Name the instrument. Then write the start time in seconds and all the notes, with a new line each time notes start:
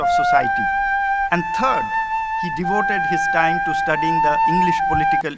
flute
0.00 F5
0.41 G5
1.29 A5
2.62 G5
3.92 A5
4.79 G5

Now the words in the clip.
of society. And third, he devoted his time to studying the English political